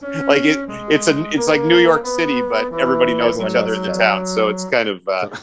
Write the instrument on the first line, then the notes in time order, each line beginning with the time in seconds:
bassoon
0.01 C#4
0.67 G#3
1.35 A#3
2.02 B3
2.70 E3
3.38 F#3